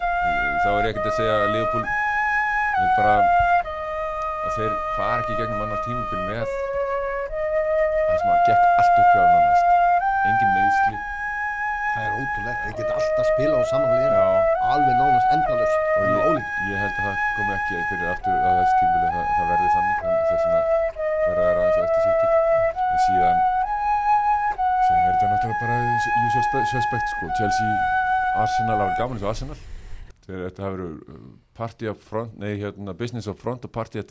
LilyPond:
\new Staff \with { instrumentName = "flute" } { \time 4/4 \tempo 4 = 66 f''4 dis''4 gis''4 fis''8 f''8 | dis''2. cis''4 | dis''4 f''2 g''4 | gis''2 dis''4 e''4 |
fis''4 dis''4 gis''2 | fis''4 gis''4 e''4 dis''4 | e''4 fis''4 gis''4 fis''4 | gis''2 fis''2 | }